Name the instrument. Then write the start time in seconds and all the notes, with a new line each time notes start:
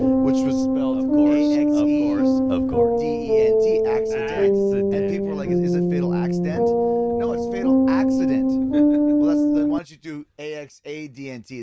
tuba
0.00 C4
1.08 D4
2.17 C4
2.72 A#3
3.26 A3
4.35 G3
5.45 F3
6.54 A#3
7.62 C4
8.70 D4